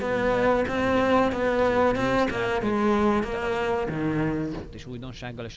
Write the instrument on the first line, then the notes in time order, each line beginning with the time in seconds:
cello
0.00 B3
0.67 C4
1.32 B3
1.95 C4
2.30 A#3
2.61 G#3
3.23 A#3
3.88 D#3